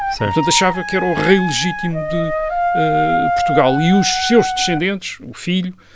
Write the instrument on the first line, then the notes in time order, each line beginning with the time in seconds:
flute
0.00 G5
0.18 A#5
0.73 G#5
1.92 D#5
2.49 F5
3.62 F#5